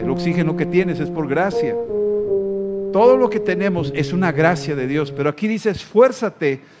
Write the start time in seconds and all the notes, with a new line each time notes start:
0.00 F3
1.51 A#3
1.88 G#3
2.26 G3
2.98 G#3
3.77 C#3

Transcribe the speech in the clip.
El oxígeno que tienes es por gracia. Todo lo que tenemos es una gracia de Dios. Pero aquí dice, esfuérzate